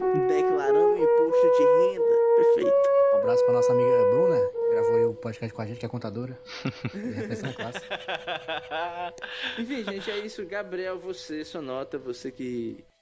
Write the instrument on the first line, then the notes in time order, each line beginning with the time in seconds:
horn
0.00 F#4
0.63 G#4
0.98 A#4
1.28 B4
1.96 A#4
2.60 C#5
3.22 B4
4.54 A#4
5.14 B4